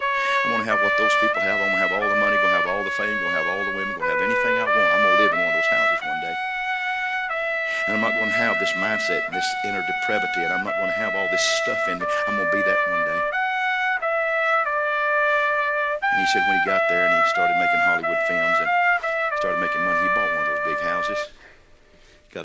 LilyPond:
\new Staff \with { instrumentName = "trumpet" } { \time 4/4 \tempo 4 = 90 cis''4 d''4 e''4 d''4 | cis''2 b'4 d''4 | e''4 fis''2 e''4~ | e''2 fis''2 |
e''2 d''2 | fis''4 e''4 d''2 | g''4 e''4 f''4 e''4 | f''8 e''8 d''2. | }